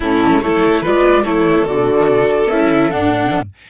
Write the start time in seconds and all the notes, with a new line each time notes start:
0.00 A2 C#4 E4 A4
0.41 A3 E4 A4 C#5
0.81 G#3 F4 B4 D5
1.24 A3 E4 A4 C#5
1.65 D3 F#4 D5
2.48 C#4 E4 E5
2.91 D4 F#5